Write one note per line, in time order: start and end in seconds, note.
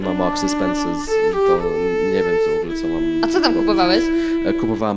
0.01 1.07 D4
1.07 1.32 A4
1.32 1.59 G4
1.59 2.67 A4
2.67 4.82 E4